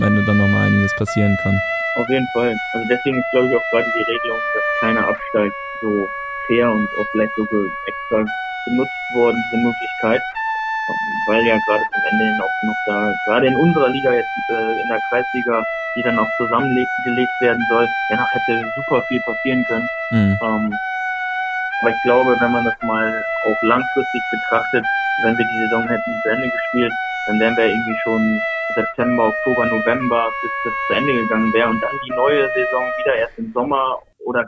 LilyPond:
\new Staff \with { instrumentName = "trumpet" } { \time 4/4 \tempo 4 = 58 d''4 e''4 fis''4 e''4 | d''4 cis''2. | fis''2 a''4. g''8 | fis''4 g''2 e''4 |
fis''4 g''4 e''2 | fis''4 g''4 e''4 fis''4 | g''8 fis''8 e''4 fis''4 e''4 | dis''4 cis''2 dis''4 | }